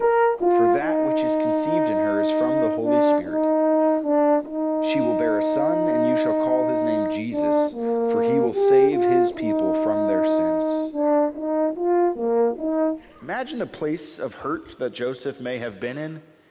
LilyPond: \new Staff \with { instrumentName = "horn" } { \time 4/4 \tempo 4 = 148 ais'4 f'4 dis'2~ | dis'2. d'4 | dis'2 d'4 dis'4~ | dis'1~ |
dis'2 d'4 ais4~ | ais4 g'4 f'4 dis'4~ | dis'2. d'4 | dis'4 f'4 ais4 dis'4 | }